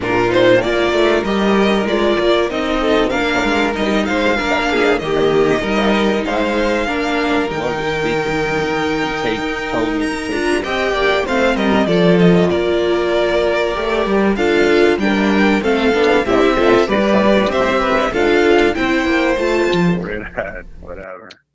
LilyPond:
<<
  \new Staff \with { instrumentName = "violin" } { \time 4/4 \tempo 4 = 96 ais'8 c''8 d''4 dis''4 d''4 | dis''4 f''4 dis''8 f''4. | dis''2 f''2 | g''1 |
ais''4 g''4 f''8 dis''8 d''8 dis''8 | d''2. f''4 | g''4 f''4 e''4 d''4 | e''4 f''4 g''4 a''4 | }
  \new Staff \with { instrumentName = "violin" } { \time 4/4 f'4 ais'2.~ | ais'8 a'8 ais'4. c''8 ais'8 gis'8 | g'4 ais'4 c''4 ais'4~ | ais'1~ |
ais'4 dis''8 d''8 c''8 ais'8 a'4 | ais'2. a'4 | ais'4 a'4 g'8 a'8 b'4 | c''8 b'8 a'4 c''2 | }
  \new Staff \with { instrumentName = "viola" } { \time 4/4 d'8 dis'8 f'4 g'4 f'4 | dis'4 d'4 dis'4 d'4 | ais4 dis'2 d'4 | dis'1~ |
dis'8 f'8 g'4 c'4 f'4~ | f'2 g'4 f'4 | d'4 c'8 d'8 e'8 f'8 g'4~ | g'4 f'4 e'4 f'4 | }
  \new Staff \with { instrumentName = "cello" } { \time 4/4 ais,4 ais8 a8 g4 gis8 ais8 | c'4 ais8 gis8 g8 gis8 ais4 | dis4 g4 gis4 ais4 | dis2. dis'4~ |
dis'8 d'8 c'8 ais8 a8 g8 f4 | ais2 a8 g8 d'4 | g4 a8 b8 c'4 g4 | c'4 d'4 c'8 ais8 a8 f8 | }
>>